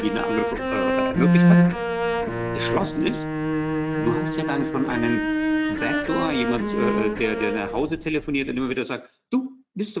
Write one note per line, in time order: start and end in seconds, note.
0.00 0.56 A#3
0.58 1.14 C4
1.14 1.71 F3
1.71 2.27 A#3
2.27 2.80 A#2
2.80 4.91 D#3
4.92 5.76 D#4
5.78 6.06 D4
6.07 6.30 C4
6.30 6.58 A#3
6.59 7.15 G#3
7.19 7.75 A#3